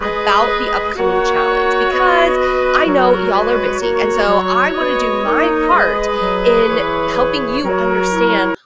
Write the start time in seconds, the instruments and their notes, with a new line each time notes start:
0.00 bassoon G#3, clarinet G#4, oboe B4, flute D#5
0.94 bassoon A#3, clarinet F#4, oboe C#5, flute F#5
1.90 bassoon B3, flute D#5
2.39 oboe B4
2.85 bassoon F#3, oboe A#4, flute C#5
3.33 bassoon G#3, oboe B4
3.80 bassoon A#3, oboe C#5
4.26 bassoon F#3
4.73 bassoon B3, flute D#5
5.24 bassoon A#3, clarinet D#4
5.69 bassoon G#3, clarinet G#4, oboe B4
6.20 bassoon F#3
6.68 bassoon E3, flute C#5
7.62 bassoon F#3, clarinet F#4, oboe A#4
8.10 clarinet E4